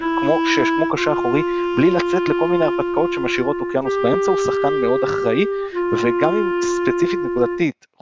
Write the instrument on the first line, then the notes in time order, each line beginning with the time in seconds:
clarinet
0.00 E4
0.94 F4
3.81 G4
5.71 F4